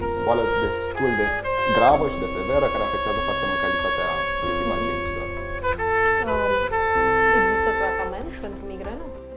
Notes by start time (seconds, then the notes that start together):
0.00 A#4
0.94 G#4
1.43 C5
1.92 C#5
5.62 B4
5.77 A4
6.26 B4
6.70 A4